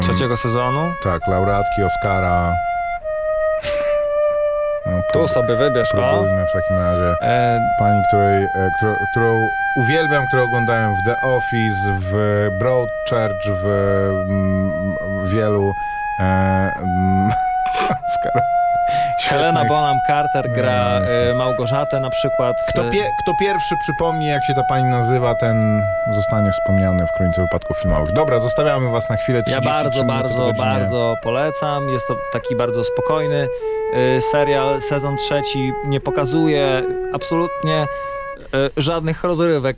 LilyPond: \new Staff \with { instrumentName = "flute" } { \time 4/4 \tempo 4 = 50 cis''4 f''4. dis''8 d''4 | dis''2 f''4 g''4~ | g''2 dis''2~ | dis''4 gis''4 fis''4 f''4 |
fis''4 dis''4 e''4 gis''4 | fis''4 e''2 dis''4 | e''2 cis''4 b'4 | a'4 gis'4 fis'4 cis''4 | }